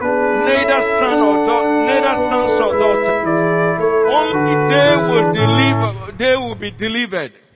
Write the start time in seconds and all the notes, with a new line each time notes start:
0.00 B3 D4 G#4 B4
0.52 C#4 E4 E5
0.59 A4
1.07 D4 F#5
1.89 C#4
2.13 B3 B4
2.44 A3
2.68 G#3 E4 E5
3.22 E3 G#4 D5
3.75 A3 A4 C#5
4.03 B4
4.30 D3 F#4
4.84 E3 E4 G#4
5.12 D4
5.36 A2 C#4 E4 A4